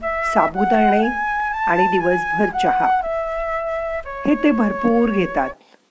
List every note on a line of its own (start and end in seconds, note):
0.01 0.52 E5
0.53 1.02 F#5
1.02 1.52 G#5
1.52 2.00 A5
2.00 2.50 G#5
2.52 3.02 F#5
3.02 4.02 E5
4.04 5.54 C#5